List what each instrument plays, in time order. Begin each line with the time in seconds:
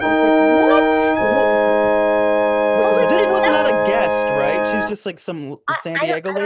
0.00 trombone D#4, tuba D#4, horn A#4, trumpet G5
1.15 tuba G#3, horn C5, trumpet G#5